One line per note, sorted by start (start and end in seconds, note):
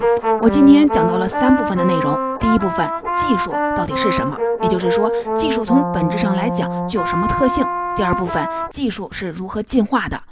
0.00 0.21 A#3
0.21 0.43 A3
0.44 0.87 G3
0.87 1.31 A3
1.32 1.75 D4
1.75 2.40 C4
2.41 2.59 F4
2.59 3.03 E4
3.05 3.49 F4
3.51 3.89 D4
3.89 4.32 C4
4.37 4.58 A#3
4.58 4.79 A3
4.80 5.23 A#3
5.23 5.65 A3
5.65 6.95 F3
6.95 8.25 F4
8.27 8.71 E4